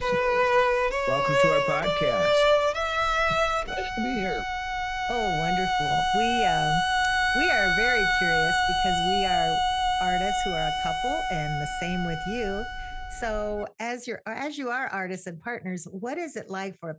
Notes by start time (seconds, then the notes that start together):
0.00 B4
0.90 C#5
1.83 D5
2.74 E5
3.67 F#5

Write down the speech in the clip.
So, uh, welcome to our podcast. Nice to be here. Oh, wonderful! We um, we are very curious because we are artists who are a couple, and the same with you. So, as you as you are artists and partners, what is it like for a